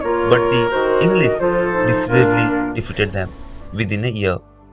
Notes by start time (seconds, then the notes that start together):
0.00 A#3 F4 A#4 C#5
0.69 D#3 F#4 C5
1.08 C#5
1.22 D#5
1.38 F3 F4 A4 C5
1.72 D#4
2.07 A#2 D4 F4 A#4